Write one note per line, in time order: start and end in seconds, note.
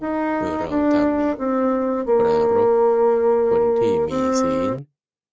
0.00 0.68 D#4
0.68 1.37 D4
1.38 2.05 C4
2.05 4.08 A#3
4.08 4.77 C4